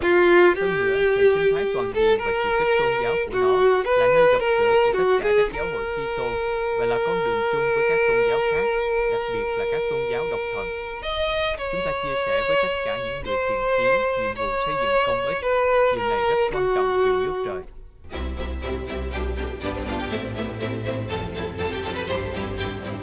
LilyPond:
\new Staff \with { instrumentName = "violin" } { \time 4/4 \tempo 4 = 109 f'4 g'2~ g'8 a'8 | ais'2 fis'4 b'4 | ais'4 fis'8 gis'8 ais'2~ | ais'1~ |
ais'1 | dis''4 cis''2. | c''2 cis''2 | b'4 ais'4 fis'2 | }